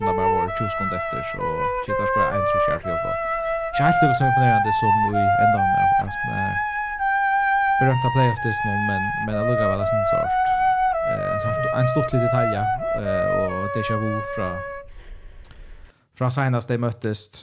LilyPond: \new Staff \with { instrumentName = "flute" } { \time 4/4 \tempo 4 = 129 a'4 e''2 b'4 | c''4 d''4 e''2 | f''4 g''4 a''4 f''4 | g''4 gis''2 g''4~ |
g''4 ais''4 gis''2 | dis''4 e''4 fis''4. e''8 | dis''2 e''4 fis''8 e''8 | dis''4 cis''2. | }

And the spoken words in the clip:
om det bare var 20 sekund etter, så Chiefs har skorar 1 som field goal. Ikke helt lukket som imponerende som vi endan av ja, som er berömta playoff this noen, men, men jeg lukket vel nesten sort. Eh, en stort liten detalj, eh, og déjà vu fra från senast de möttes.